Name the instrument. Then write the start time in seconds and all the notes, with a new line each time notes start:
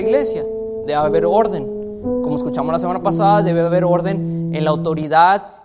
tuba
0.00 A3
1.01 G#3
2.03 B3
3.01 E3